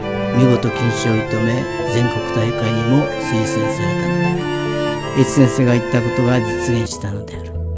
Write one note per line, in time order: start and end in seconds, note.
0.00 0.64 G3
0.00 1.25 G4
0.00 0.63 B4
0.00 0.65 D5
0.65 1.26 E4
0.65 1.86 C5
0.65 1.26 G5
1.26 1.57 F4
1.26 3.15 F4
1.26 2.48 A5
1.58 1.89 E4
1.86 2.17 D4
1.86 3.09 D5
2.17 2.48 C4
2.48 3.11 A#3
2.48 3.73 G5
3.09 3.74 C4
3.09 3.76 E4
3.09 4.34 C5
3.74 4.37 F3
3.74 5.01 F4
3.74 4.35 A5
4.35 4.99 D4
4.35 4.99 D5
4.35 5.60 A#5
4.99 5.62 E4
4.99 5.63 G4
4.99 6.86 C5
5.61 6.86 F4
5.61 6.86 A5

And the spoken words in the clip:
見事禁止を射止め全国大会にも推薦されたのである。H 先生が言ったことが実現したのである。